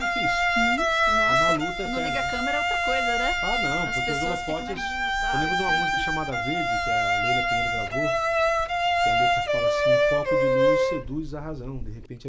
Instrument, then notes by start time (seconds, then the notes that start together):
violin
0.00 F5
0.78 E5
1.59 F5
4.76 G5
6.31 F5
7.91 E5
8.68 F5
9.47 D5
10.25 C5